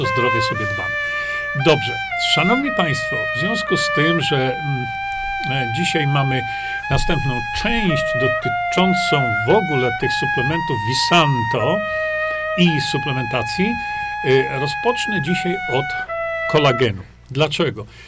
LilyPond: \new Staff \with { instrumentName = "trumpet" } { \time 4/4 \tempo 4 = 114 c''4 d''2 g''4 | f''4 dis''2 d''4 | g''1~ | g''4 gis''2 dis''4 |
f''2 fis''4 gis''4 | ais''2 dis''2 | gis''1~ | gis''4 fis''4. e''4. | }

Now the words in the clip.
o zdrowie sobie dbamy. Dobrze, szanowni państwo, w związku z tym, że mm, Dzisiaj mamy następną część dotyczącą w ogóle tych suplementów Visanto i suplementacji. Rozpocznę dzisiaj od kolagenu. Dlaczego?